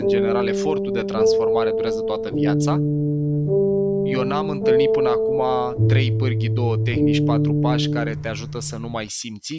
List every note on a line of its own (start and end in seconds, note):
0.00 1.15 G3
1.15 2.30 A3
2.31 3.46 D3
3.46 4.60 G3
4.60 5.76 A3
5.76 6.92 A2
6.93 8.08 D3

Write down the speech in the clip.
în general efortul de transformare durează toată viața. Eu n-am întâlnit până acum trei pârghii, două tehnici, patru pași care te ajută să nu mai simți